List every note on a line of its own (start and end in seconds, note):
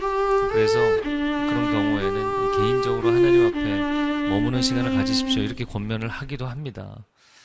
0.00 0.50 G4
0.50 1.00 A4
1.03 2.00 D4
2.00 3.01 G4
3.02 3.52 F4
3.53 4.52 D4
4.52 5.53 C4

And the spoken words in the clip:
그래서 그런 경우에는 개인적으로 하나님 앞에 머무는 시간을 가지십시오. 이렇게 권면을 하기도 합니다.